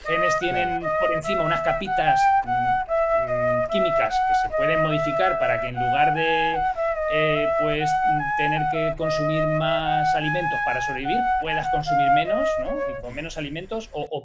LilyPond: \new Staff \with { instrumentName = "flute" } { \time 4/4 \tempo 4 = 147 dis''4 fis''4 dis''4 e''4~ | e''8 fis''8 g''4 fis''4 e''4 | dis''4 e''4 fis''4 dis''4 | e''2 fis''4 gis''4 |
fis''8 e''8 dis''4 e''4 fis''4 | gis''4 fis''8 e''8 dis''4. e''8 | fis''4 gis''2 fis''4 | gis''8 fis''8 f''4 dis''4 cis''4 | }